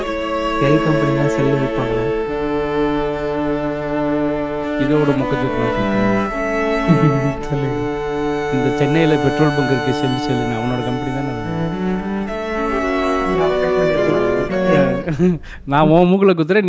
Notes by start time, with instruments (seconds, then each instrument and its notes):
0.00 cello A3, viola E4, violin C#5
1.15 violin A4
2.24 cello D3, viola D4, violin F#5
4.64 cello D4
4.91 cello C#4
5.18 cello B3, violin B4
5.47 cello A3
5.71 cello G3, violin E5
6.29 cello A3, viola C#4, violin A4
7.39 cello D3, viola D4, violin F#5
11.44 cello E3
11.72 cello F#3
12.00 cello G3
12.27 cello A3, violin E5
12.55 viola C#4
12.70 violin G4
12.81 cello A#3, violin F#4
13.38 viola F#3, cello B3, violin D5
13.93 cello B2, viola G#3, violin F4
14.47 cello F#3, viola A#3, violin F#4 C#5